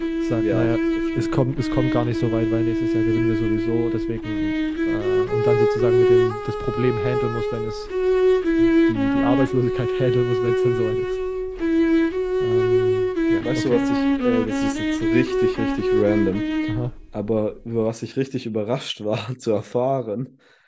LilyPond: \new Staff \with { instrumentName = "viola" } { \time 4/4 \tempo 4 = 114 e'2. dis'4 | e'1 | dis'4 e'8 fis'8 gis'4 fis'4 | gis'2. fis'4 |
e'4 cis'4 fis'2~ | fis'2 e'4 fis'4~ | fis'4 e'8 dis'8 cis'4 b8 cis'8 | dis'8 e'8 fis'8 cis'8 fis'8 e'8 dis'4 | }